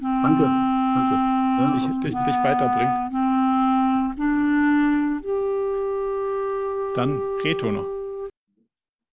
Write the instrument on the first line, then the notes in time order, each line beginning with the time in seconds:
clarinet
0.00 C4
2.11 B3
3.10 C4
4.17 D4
5.20 G4